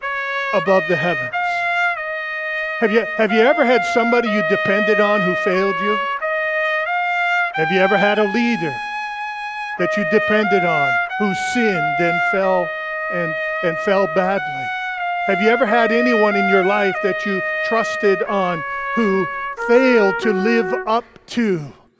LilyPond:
\new Staff \with { instrumentName = "trumpet" } { \time 4/4 \tempo 4 = 92 cis''4 dis''4 f''4 dis''4~ | dis''4 f''4. dis''4.~ | dis''8 cis''4 dis''4 f''4 g''8~ | g''8 gis''2~ gis''8 dis''4 |
f''4 fis''4 f''4 dis''4~ | dis''2 fis''4 f''4 | dis''4 f''8 fis''8 dis''2 | cis''2 ais'4 fis'4 | }